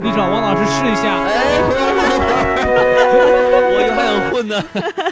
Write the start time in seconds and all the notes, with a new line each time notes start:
0.00 C#3 E4 G#4 C#5
0.88 C#4
1.30 B3 D#4
1.73 A#3 C#4 F#4 F#5
2.19 E5
2.58 B3 D#5
3.03 B4
3.49 F#5
3.90 A#3 C#4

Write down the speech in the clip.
你找王老师试一下。哎，孔老师等会儿，我以后还想混呢。